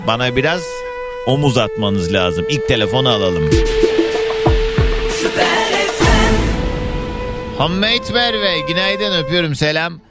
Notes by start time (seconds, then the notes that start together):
0.00 B4
1.57 A4
6.33 B4
7.89 C5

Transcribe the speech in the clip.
Bana biraz omuz atmanız lazım. İlk telefonu alalım. Hammet Merve günaydın öpüyorum selam.